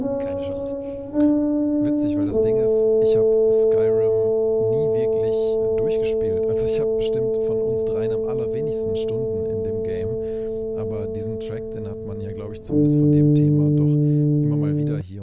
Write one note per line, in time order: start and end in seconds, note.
0.00 1.13 C#4
1.13 2.28 D4
2.32 12.69 A3
12.69 15.00 D3